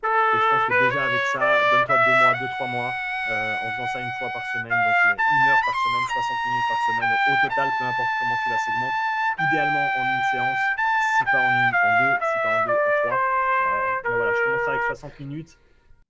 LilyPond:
\new Staff \with { instrumentName = "trumpet" } { \time 4/4 \tempo 4 = 128 a'4. b'8 cis''4 d''4 | e''4 fis''2.~ | fis''2 f''4 a''4 | b''16 c'''8. ais''2 g''4 |
a''1 | g''2. a''4 | g''4 f''4 e''4 d''4 | c''2 ais'2 | }